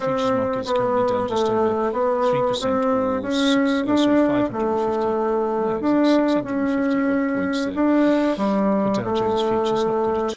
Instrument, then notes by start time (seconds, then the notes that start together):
bassoon
0.00 C4
0.65 B3
1.29 A3
1.92 B3
2.60 C4
3.22 C#4
3.85 D4
4.52 A3
5.80 D4
6.43 C#4
7.74 D4
8.37 G3
9.04 A3